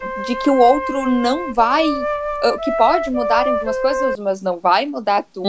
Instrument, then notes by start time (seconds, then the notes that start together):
flute
0.00 C5
1.57 D5
2.57 E5
3.13 D5
3.65 C5